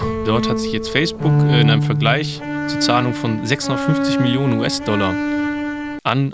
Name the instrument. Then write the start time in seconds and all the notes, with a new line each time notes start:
double bass
0.00 A3
1.20 D3
2.39 D4
3.59 C#4
4.79 D4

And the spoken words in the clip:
Dort hat sich jetzt Facebook in einem Vergleich zur Zahlung von 650 Millionen US-Dollar an